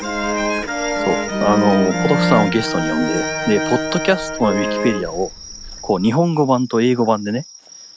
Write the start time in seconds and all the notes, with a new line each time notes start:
0.00 G#3 D#4 C5 F5
0.36 G5
0.49 G#5
0.65 A#3 D4 A#4 F5
0.97 G#3
1.28 G3 D#4 D#5
1.89 F3 D4 F5
2.51 D#3 D#4 G5
4.40 G#3 G#4 C5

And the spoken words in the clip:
そう。あの、ポトフさんをゲストに呼んで、で、ポッドキャストのウィキペディアを、こう、日本語版と英語版でね、